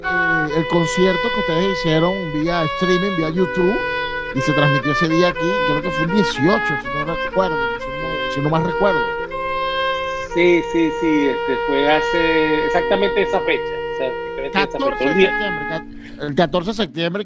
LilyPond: \new Staff \with { instrumentName = "oboe" } { \time 4/4 \tempo 4 = 121 fis'4 b'2.~ | b'4 cis''4.~ cis''16 b'4~ b'16~ | b'8. c''4 d''8 c''8 b'4 c''16~ | c''16 ais'8 gis'4 cis''8 c''8 ais'4 c''16~ |
c''4~ c''16 ais'4. c''4~ c''16~ | c''8. ais'2.~ ais'16~ | ais'1~ | ais'2 gis'2 | }